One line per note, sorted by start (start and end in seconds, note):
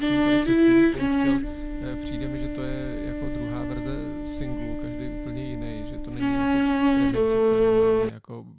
0.00 0.46 D4
0.46 0.94 E4
0.98 1.42 C#4
1.42 6.19 D4
6.19 7.14 C#4
7.14 8.09 A3